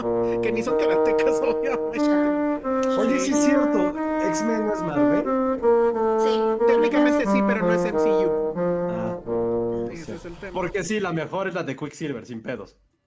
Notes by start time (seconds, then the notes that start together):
0.00 A#2
0.66 D#3
1.94 D4
2.62 C4
3.29 D4
3.93 D#4
4.93 D4
5.24 C4
5.61 A#3
5.93 A3
6.58 A#3
6.91 D4
7.24 G3
7.59 F3
7.90 D#3
8.54 F3
9.25 A#2